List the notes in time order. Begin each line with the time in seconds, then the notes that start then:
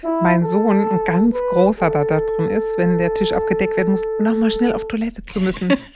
0.03 E4
0.41 A4
1.31 B4
1.78 A4